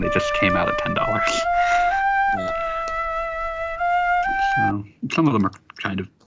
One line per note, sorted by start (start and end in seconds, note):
0.02 0.95 D5
0.95 1.43 E5
1.43 1.90 F5
1.90 2.36 G5
2.36 3.78 E5
3.78 4.23 F5
4.23 4.70 G5